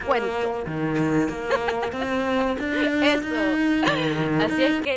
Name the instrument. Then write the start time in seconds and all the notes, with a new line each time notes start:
cello
0.01 A#3
0.66 D#3
1.28 A#3
1.92 C4
2.58 D4
3.22 D#4
3.87 D#3
4.48 D#4